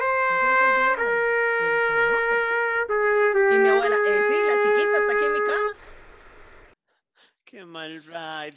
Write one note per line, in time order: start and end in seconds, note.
0.00 0.95 C5
0.97 2.87 A#4
2.89 3.34 G#4
3.34 3.81 G4
3.83 5.73 G#4